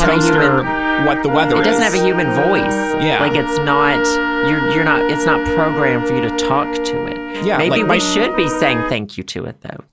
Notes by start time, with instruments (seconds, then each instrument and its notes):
0.00 bassoon A#3, clarinet D4, oboe F4, flute A#4
0.61 bassoon D#4, clarinet D#4, oboe G4
1.26 bassoon A#3, clarinet D4, oboe A#4, flute F5
1.87 bassoon D#3, clarinet D#4, flute G5
2.24 bassoon F3
2.54 bassoon G3
2.87 bassoon D#3
3.17 bassoon A#3, clarinet D4, flute F5
7.33 bassoon G#3
7.64 bassoon F#3, clarinet D#4, flute D#5
7.95 clarinet D4
8.30 bassoon B3, clarinet D#4
8.60 oboe G#4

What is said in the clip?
have a toaster human- what the weather it is. doesn't have a human voice. Yeah. like it's not you're you're not it's not programmed for you to talk to it. Yeah, Maybe like we my- should be saying thank you to it though.